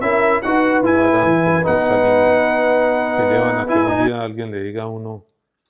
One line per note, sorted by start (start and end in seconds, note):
0.00 0.41 C#4
0.00 0.43 E4
0.00 0.43 A#4
0.00 0.41 E5
0.41 0.82 D#4
0.41 0.83 F#4
0.41 4.08 B4
0.41 0.82 F#5
0.82 1.22 E4
0.82 1.63 E4
0.82 1.65 G#5
1.23 1.64 E3
1.63 3.69 B3
1.63 3.67 D#4
1.63 3.69 F#5
3.67 3.87 E4
3.67 3.90 E4
3.67 4.08 G#5
3.87 4.07 D#4
3.87 4.08 D#4